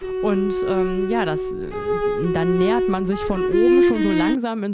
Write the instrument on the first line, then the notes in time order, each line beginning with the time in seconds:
viola
0.01 F#4
1.71 G#4
2.23 F#4
3.11 G#4
3.34 F#4
3.51 F4
3.93 D#4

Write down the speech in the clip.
Und ähm, ja, das, äh, dann nähert man sich von oben schon so langsam in